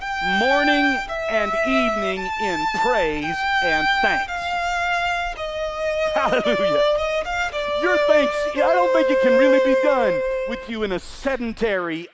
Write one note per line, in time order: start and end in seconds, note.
0.00 1.07 G5
1.08 2.15 E5
2.16 3.21 A5
3.21 4.28 G5
4.28 5.35 F5
5.37 6.43 D#5
6.43 6.97 D5
6.97 7.24 D#5
7.25 7.51 F5
7.51 8.55 D5
8.55 10.69 C5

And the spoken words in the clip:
morning and evening in praise and thanks. Hallelujah. Your thanks, I don't think it can really be done with you in a sedentary,